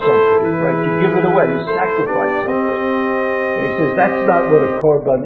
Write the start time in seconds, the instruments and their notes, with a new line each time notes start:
0.00 tuba A3, trombone E4, horn A4, trumpet C5
0.42 tuba E3, trumpet B4
0.64 horn G#4
1.66 tuba A3, horn A4, trumpet C5
2.05 tuba B3, trombone D4, horn G4, trumpet D5
2.44 tuba C4, trombone C4, trumpet D#5
4.00 trombone G4, horn C5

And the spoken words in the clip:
something, right? You give it away, you sacrifice something. And he says that's not what a korban